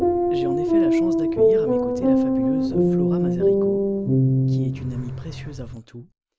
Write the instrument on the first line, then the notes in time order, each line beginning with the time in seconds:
tuba
0.00 F4
0.67 E4
1.36 A3
1.66 B3
2.01 C4
2.73 F3
3.38 G3
4.06 C3